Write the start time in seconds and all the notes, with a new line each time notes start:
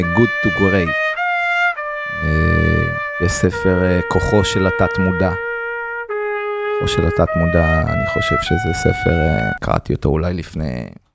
0.01 D5
0.85 D#5
1.16 F5
1.76 D5
3.51 A#4
6.08 G#4
7.26 D#5
7.86 E5
8.45 F#5